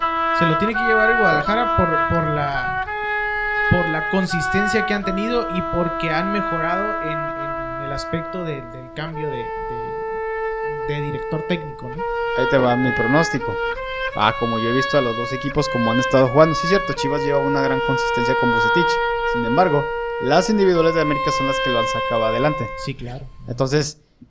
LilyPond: \new Staff \with { instrumentName = "oboe" } { \time 4/4 \tempo 4 = 84 e'4 fis'4 e'4. fis'8 | gis'2 fis'4 e'4~ | e'1~ | e'8. a'2.~ a'16~ |
a'8. ais'4 gis'4 ais'8 c''8 cis''16~ | cis''4.~ cis''16 c''4 cis''4 ais'16~ | ais'1~ | ais'4 c''2. | }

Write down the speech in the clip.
Se lo tiene que llevar el Guadalajara por, por la. Por la consistencia que han tenido y porque han mejorado en, en el aspecto de- del cambio de, de, de director técnico, ¿no? Ahí te va mi pronóstico. Ah, como yo he visto a los dos equipos como han estado jugando. Sí, cierto, Chivas lleva una gran consistencia con Bucetich. Sin embargo, las individuales de América son las que lo han sacado adelante. Sí, claro. Entonces,